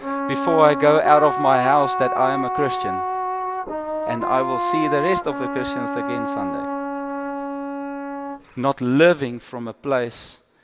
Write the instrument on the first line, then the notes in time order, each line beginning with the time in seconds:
trombone
0.00 C#4
1.03 F#4
3.68 D#4
4.20 F4
5.25 C#4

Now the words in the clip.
before I go out of my house that I am a Christian. And I will see the rest of the Christians again Sunday. Not living from a place